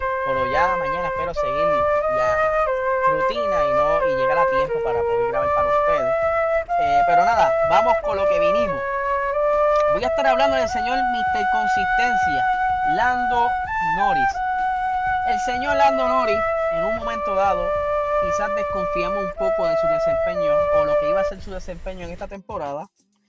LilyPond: \new Staff \with { instrumentName = "flute" } { \time 4/4 \tempo 4 = 90 c''2 d''4 dis''4 | c''4 d''4 c''4 ais'4 | d''4 e''4 f''4 e''4 | d''4 cis''4 d''4 e''4 |
fis''1~ | fis''8 a''8 g''8 fis''2 e''8~ | e''4. d''2~ d''8~ | d''4 e''4. d''4. | }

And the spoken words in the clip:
pero ya mañana espero seguir la rutina y no y llegar a tiempo para poder grabar para ustedes. Eh, pero nada, vamos con lo que vinimos. Voy a estar hablando del señor Mr. Consistencia, Lando Norris. El señor Lando Norris, en un momento dado, quizás desconfiamos un poco de su desempeño o lo que iba a ser su desempeño en esta temporada,